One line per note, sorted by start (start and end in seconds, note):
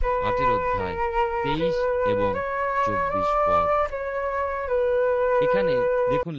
0.01 0.78 B4
0.78 1.56 A#4
1.58 2.33 B4
2.33 3.10 C#5
3.10 3.87 D5
3.90 4.68 C#5
4.68 6.23 B4